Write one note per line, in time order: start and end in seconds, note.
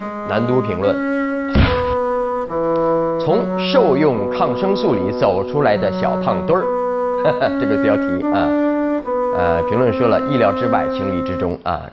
0.00 0.80 G#3
0.80 1.62 C#4
1.64 2.46 B3
2.48 3.28 E3
3.28 4.10 F#3
4.11 5.74 B2
5.74 6.56 F#3
6.59 7.41 B3
7.41 8.20 C#4
8.20 9.02 D4
9.04 9.84 B3
9.84 11.49 C4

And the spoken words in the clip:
南都评论：从受用抗生素里走出来的小胖墩儿， 这个标题啊。呃，评论说了，意料之外，情理之中啊。